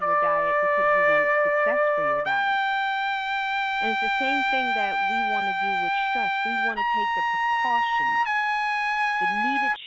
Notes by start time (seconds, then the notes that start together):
0.00 D5
2.25 G5
6.76 A#5
8.25 G#5